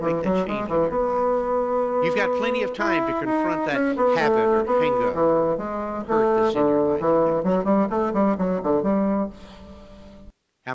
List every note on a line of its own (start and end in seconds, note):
0.00 0.23 E3
0.24 0.47 F#3
0.47 0.68 G#3
0.68 0.89 E3
0.89 2.75 B3
2.78 3.24 E4
3.24 3.71 D#4
3.71 3.95 C#4
3.96 4.18 B3
4.18 4.64 A3
4.66 5.12 B3
5.13 5.57 E3
5.57 6.03 G#3
6.07 6.53 A3
6.53 6.99 D3
6.99 7.43 E3
7.43 7.64 F#3
7.64 7.87 G3
7.89 8.13 A3
8.13 8.36 G3
8.37 8.61 F#3
8.63 8.82 D3
8.82 9.29 G3